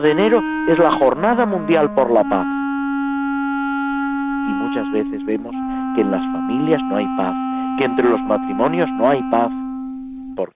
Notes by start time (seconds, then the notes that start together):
0.00 D#4
1.11 G#3
2.18 C#4
5.48 C4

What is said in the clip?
de enero es la Jornada Mundial por la Paz. Y muchas veces vemos que en las familias no hay paz, que entre los matrimonios no hay paz. ¿Por